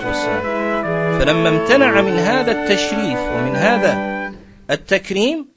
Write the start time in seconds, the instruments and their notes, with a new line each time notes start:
0.00 cello B3, horn D4, violin B4, trumpet F#5
0.22 cello A3
0.42 cello G#3, horn E4, trumpet E5
0.82 cello E3, violin G#4, trumpet D5
1.23 cello A3, violin A4, trumpet C#5
1.65 cello A2
2.06 cello D3, horn D4, trumpet F#5
2.50 cello D4
2.88 cello C#4
3.09 cello B3, violin B4
3.28 cello A3
3.50 cello G3, trumpet G5